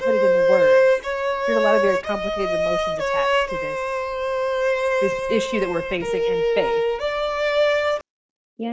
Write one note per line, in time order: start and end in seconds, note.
0.00 1.00 C5
1.03 2.03 C#5
2.03 2.99 D#5
2.99 3.47 C#5
3.47 5.97 C5
6.00 6.99 A#4
6.99 7.99 D5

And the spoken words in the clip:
put it into words. There's a lot of very complicated emotions attached to this this issue that we're facing in faith. Yeah,